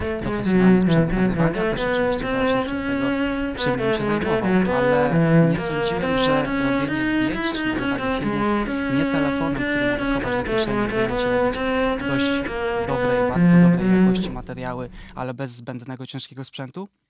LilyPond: \new Staff \with { instrumentName = "cello" } { \time 4/4 \tempo 4 = 135 a8 gis8 fis4 e8 fis8 e8 a8 | b4 c'4 cis'2 | b8 a8 gis8 a8 fis8 b4 e8~ | e8 ais4 c'4 cis'4 dis'8~ |
dis'8 e'8 dis'8 cis'8 c'8 gis4 cis'8~ | cis'4. d'4 cis'8 b8 a8 | gis8 a8 b4 c'4 cis'4 | ais4 b4 f4 fis4 | }